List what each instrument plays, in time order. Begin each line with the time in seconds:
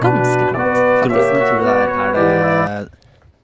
0.00 tuba B2, trombone D4, horn F#4, trumpet B4
0.53 tuba B3, trombone F#4, horn B4, trumpet D5
1.08 tuba A#3, trombone G4, horn C#5, trumpet E5
1.39 trombone F#4
1.59 tuba B3, horn B4
1.66 trumpet D5
1.87 trumpet C#5
2.15 tuba E3, trombone G4, trumpet D5
2.41 trombone E4